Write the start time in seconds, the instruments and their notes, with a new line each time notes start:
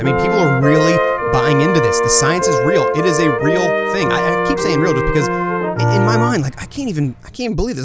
0.00 tuba F3, trombone C4, horn A4, trumpet F5
0.45 horn A#4
0.59 tuba A3, trombone F4, horn C5, trumpet D#5
1.18 tuba A#3, horn A#4, trumpet D5
2.36 tuba A3, trumpet C5, horn C5
2.97 horn A#4, trumpet D5
3.39 tuba G3, trombone D#4, trumpet D#5
3.97 trombone F4, trumpet D5
4.03 tuba F3
4.56 tuba D#3, trombone G4, trumpet C5
5.16 tuba F3, trombone F4
5.47 horn A4
5.62 trombone D#4
5.75 tuba A#2, trombone D4, horn F4, trumpet A#4